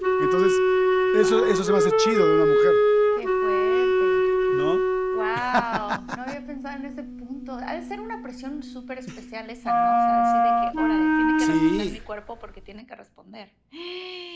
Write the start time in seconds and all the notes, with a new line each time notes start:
0.00 F#4
1.63 G#4
1.89 A4
2.13 G#4
3.22 F#4
5.36 B3
9.63 A#3
10.73 D#4